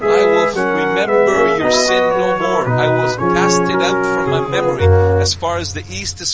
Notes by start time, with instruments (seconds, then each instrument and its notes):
0.00 tuba G#3, trombone G#4, horn B4, trumpet E5
0.53 tuba F#3, trombone C#4, horn A#4, trumpet F#5
1.05 tuba G#3, trombone B3, horn G#4, trumpet E5
1.31 tuba A#3, trombone C#4
1.59 tuba B3, trombone D#4, horn F#4, trumpet D#5
1.71 trombone E4
1.87 trombone F#4, horn B4
2.10 tuba F#3, trumpet C#5
2.39 trombone E4, horn A#4
2.64 tuba B2, trombone D#4, horn F#4, trumpet B4
3.16 tuba F3, trombone C#4, horn G#4, trumpet C#5
3.68 tuba F#3, horn F#4, trumpet A#4
4.26 tuba C#3, trumpet G#4
4.49 trombone B3, horn F4
4.76 tuba F#2, trombone A#3, horn C#4, trumpet F#4